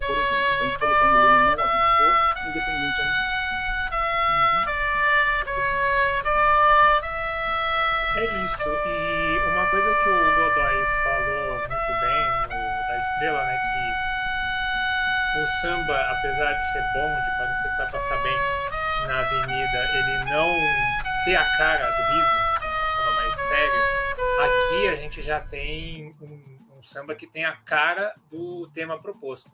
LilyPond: \new Staff \with { instrumentName = "oboe" } { \time 4/4 \tempo 4 = 77 cis''4 d''4 e''4 fis''4~ | fis''4 e''4 d''4 cis''4 | d''4 e''2 d''4~ | d''2. e''4 |
fis''1~ | fis''2. cis''4 | dis''8 e''8 fis''4 gis''4 fis''4 | e''4 dis''4 cis''4 b'4 | }